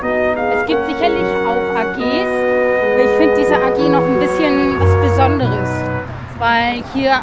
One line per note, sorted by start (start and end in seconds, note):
0.00 0.67 B3
0.00 0.65 D#4
0.00 0.35 F#4
0.00 0.35 D#5
0.35 0.65 G#4
0.35 0.68 F5
0.65 0.99 A#3
0.65 1.98 C#4
0.65 1.96 A#4
0.65 1.99 F#5
0.99 1.16 G#3
1.18 1.99 F#3
1.98 4.75 B3
1.98 2.80 B3
1.98 2.80 F#4
1.98 3.78 D#5
2.80 3.45 G#3
2.80 4.11 G#4
3.46 3.77 F#3
3.77 4.10 E3
3.77 5.42 C#5
4.11 4.76 F#3
4.11 5.09 F#4
4.76 5.40 F#2
4.76 5.41 A#3
5.10 5.40 E4
5.40 6.06 B2
5.40 6.07 F#3
5.40 6.05 D#4
5.40 6.09 B4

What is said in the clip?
Es gibt sicherlich auch AGs, aber ich finde diese AG noch ein bisschen was Besonderes, weil hier